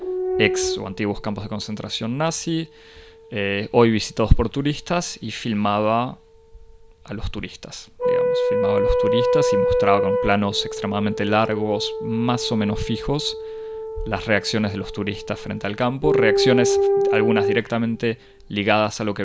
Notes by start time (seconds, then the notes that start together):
0.00 F#4
0.80 A4
7.99 B4
10.39 A4
16.02 G4